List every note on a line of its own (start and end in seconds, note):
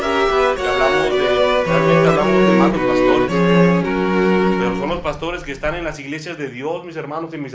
0.00 0.27 C#4
0.00 0.55 G4
0.00 0.29 A#4
0.00 0.55 E5
0.29 0.57 B3
0.29 0.56 B4
0.55 1.10 A#3
0.55 1.64 F#4
0.55 1.10 C#5
0.55 1.09 F#5
1.09 1.65 B3
1.09 2.19 B4
1.09 1.64 D5
1.65 2.19 E3
1.65 2.20 G4
1.65 2.06 C#5
2.06 2.16 E5
2.16 2.73 F#3
2.16 2.46 F#4
2.16 2.74 A#4
2.16 2.70 C#5
2.46 2.74 E4
2.74 3.28 B2
2.74 3.28 D#4
2.74 3.30 F#4
2.74 3.27 B4
3.27 3.82 F3
3.27 4.91 C#4
3.27 3.84 G#4
3.27 3.82 C#5
3.84 4.95 F#3
3.84 4.93 F#4
3.84 4.93 A#4